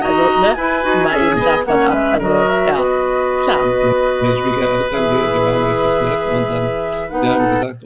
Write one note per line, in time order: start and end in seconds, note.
0.00 0.55 D#4
0.00 0.55 F#4
0.00 0.55 D#5
0.00 0.54 A#5
0.54 0.82 E4
0.54 0.84 E4
0.54 1.07 B4
0.54 1.63 G#5
0.82 1.10 D#4
0.82 1.09 F#4
1.07 1.37 C#4
1.07 1.65 G#4
1.07 1.35 E5
1.35 1.65 B3
1.35 1.63 D#5
1.64 1.91 A#3
1.64 2.20 C#4
1.64 1.89 C#5
1.64 1.91 F#5
1.89 2.19 G#3
1.89 2.16 B4
1.89 2.19 E5
2.19 2.74 F#3
2.19 4.90 F#4
2.19 2.73 A#4
2.19 2.48 D#5
2.48 2.72 E5
2.72 4.92 B3
2.72 7.38 B4
2.72 4.90 D#5
4.90 7.10 E3
4.90 7.09 G#4
4.90 7.09 E5
7.09 7.63 B3
7.09 7.63 D#4
7.09 7.63 F#5
7.38 7.63 A4